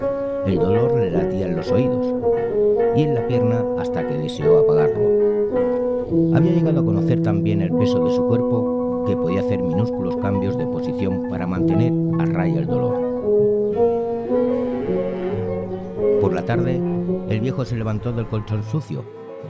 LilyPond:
\new Staff \with { instrumentName = "tuba" } { \time 4/4 \tempo 4 = 109 cis'4 ais4 fis4 b4 | ais8 gis8 ais4 b2 | a4 gis4 b4 e4~ | e2 b2~ |
b1~ | b4 e2 b4 | gis4 ais4 b4 fis4~ | fis4 gis8 fis8 f4 fis4 | }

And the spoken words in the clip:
El dolor le latía en los oídos y en la pierna hasta que deseó apagarlo. Había llegado a conocer también el peso de su cuerpo que podía hacer minúsculos cambios de posición para mantener a raya el dolor. Por la tarde, el viejo se levantó del colchón sucio.